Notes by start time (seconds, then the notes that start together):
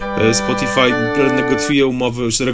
0.00 G3 B4 D5 G5
0.86 D4 A4 F#5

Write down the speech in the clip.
Spotify renegocjuje umowy,